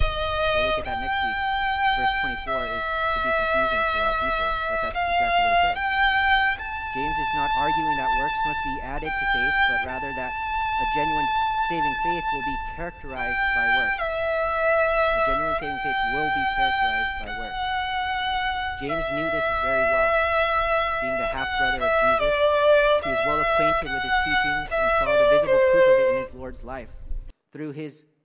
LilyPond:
\new Staff \with { instrumentName = "violin" } { \time 4/4 \tempo 4 = 73 dis''4 g''2 e''4~ | e''2 f''4 g''4 | a''2. g''4 | a''1 |
g''4 e''2 g''4~ | g''4 fis''2 e''4~ | e''2 fis''8 e''8 d''4 | e''4 fis''4 e''8 d''8 c''4 | }